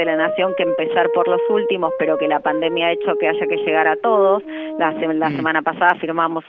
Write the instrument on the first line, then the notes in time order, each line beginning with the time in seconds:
horn
0.00 D#5
0.40 C#5
0.59 C5
0.78 A#4
1.82 C5
1.98 C#5
2.43 C5
2.62 A#4
2.83 G#4
4.02 G4
4.41 D#4